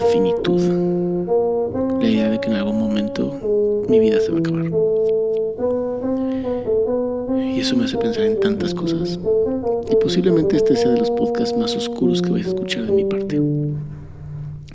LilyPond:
\new Staff \with { instrumentName = "tuba" } { \time 4/4 \tempo 4 = 140 ais4 f2 ais4 | c'4 cis'2. | gis4 a4 e4 a4~ | a4 b4 c'4 b8 a8 |
b4 c'4. ais8 a8 g8 | f8 e8 f8 a8 c'8 ais8 a8 f8 | a16 g16 a8 ais2. | f4 fis4 g4 d4 | }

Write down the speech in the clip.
finitud, la idea de que en algún momento mi vida se va a acabar. Y eso me hace pensar en tantas cosas. Y posiblemente este sea de los podcasts más oscuros que vais a escuchar de mi parte.